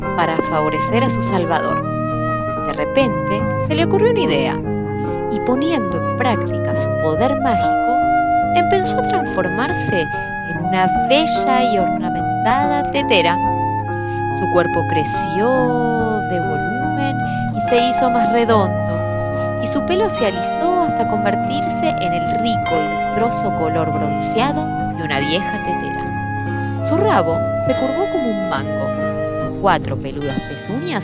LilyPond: \new Staff \with { instrumentName = "flute" } { \time 4/4 \tempo 4 = 65 c''4. cis''8 dis''4 c''4 | ais'4 gis'4 cis''4 dis''4 | f''4. fis''8 gis''4. fis''8 | f''4 fis''4 a''4 gis''4~ |
gis''4 fis''2 f''4 | dis''2 f''2~ | f''2~ f''8 fis''8 gis''4~ | gis''4 e''2 dis''4 | }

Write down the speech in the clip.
para favorecer a su salvador. De repente se le ocurrió una idea y poniendo en práctica su poder mágico, empezó a transformarse en una bella y ornamentada tetera. Su cuerpo creció de volumen y se hizo más redondo, y su pelo se alisó hasta convertirse en el rico y lustroso color bronceado de una vieja tetera. Su rabo se curvó como un mango y sus cuatro peludas pezuñas